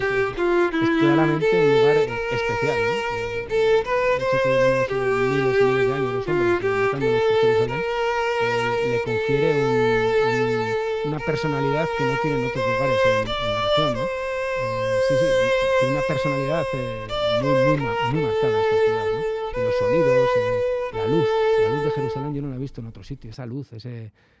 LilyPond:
\new Staff \with { instrumentName = "violin" } { \time 4/4 \tempo 4 = 86 g'8 f'8 e'4 a'4 ais'4~ | ais'4 a'8 b'8 c''4 g'4~ | g'4 f'8 g'8 a'4 ais'4~ | ais'4 a'2. |
ais'2 c''4 d''4 | c''1~ | c''8 d''8 c''8 ais'8 a'2 | b'2 a'2 | }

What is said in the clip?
es, claramente un lugar eh, especial. ¿no? De, hecho, que llevemos eh, miles y miles de años los hombres eh, matándonos por Jerusalén, le, confiere una personalidad que no tienen otros lugares en, en la región. ¿no? Eh, sí, sí, tiene una personalidad eh, muy, muy, muy marcada esta ciudad, ¿no? Y los sonidos, eh, la luz, la luz de Jerusalén yo no la he visto en otro sitio, esa luz, ese,